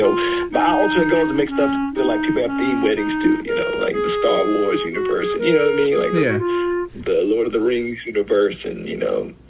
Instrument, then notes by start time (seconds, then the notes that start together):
clarinet
0.00 F4
0.49 D#4
1.46 C#4
1.92 D#4
2.44 C#4
2.93 D#4
3.45 A#4
3.91 G#4
4.92 F#4
5.16 G#4
5.38 A#4
5.89 G#4
6.27 F#4
6.38 F4